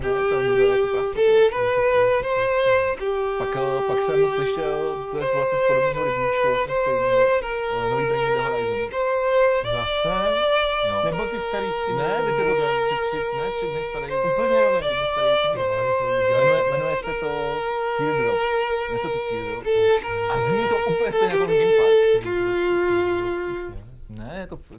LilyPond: \new Staff \with { instrumentName = "violin" } { \time 4/4 \tempo 4 = 81 g'4. a'8 b'4 c''4 | g'2. c''4 | b'4 c''4 ais'2 | c''4 d''2 ais'4~ |
ais'2. c''4 | d''4 c''2 ais'4~ | ais'2~ ais'8 a'8 ais'4~ | ais'8 a'16 g'16 a'4 f'2 | }